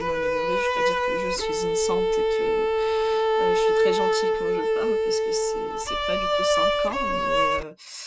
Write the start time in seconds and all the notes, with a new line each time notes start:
0.00 B4
1.39 A4
5.86 D5
6.92 C#5